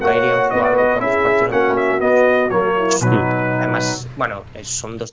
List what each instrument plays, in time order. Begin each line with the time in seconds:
0.00 tuba A#3, trombone F#4, horn C#5, trumpet F#5
0.50 tuba B3, horn B4, trumpet D#5
0.63 trumpet D5
0.76 trumpet D#5
0.99 tuba C#4, trombone E4, horn G#4, trumpet E5
1.50 tuba A#3, trombone C#4, horn F#4, trumpet F#5
1.76 trumpet E5
2.00 trombone B3, tuba B3, trumpet D#5
2.50 tuba F#3, trombone A#3, trumpet C#5
2.77 horn E4
3.00 tuba B2, trombone F#3, horn D#4, trumpet B4